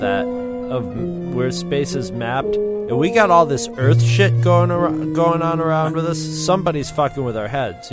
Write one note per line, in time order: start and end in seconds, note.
0.00 0.95 B3
0.97 1.89 F3
1.89 2.37 F#3
2.41 2.87 G#3
2.87 3.80 A#3
3.80 4.74 A#2
4.74 6.65 D#3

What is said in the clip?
that of where space is mapped. And we got all this earth shit going around, going on around with us. Somebody's fucking with our heads